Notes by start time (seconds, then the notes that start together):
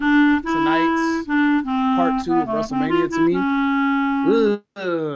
0.00 D4
0.43 E4
1.25 D4
1.63 C4
2.26 B3
2.45 A3
2.69 C4
2.87 F4
3.08 E4
3.31 C#4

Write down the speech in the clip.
tonight's part two of WrestleMania to me? Ugh,